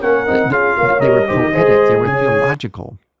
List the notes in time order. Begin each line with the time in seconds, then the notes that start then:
0.00 A#3 C#4 A#4 F#5
0.26 C4 D#4
0.49 C#4 F4 G#4 F5
0.77 A#3 C#5
0.99 G3 A#4 D#5
1.27 D#3 G4 C5
1.40 A#4
1.51 G#4 C5
1.58 G#3
2.03 C#3 C#5 G#5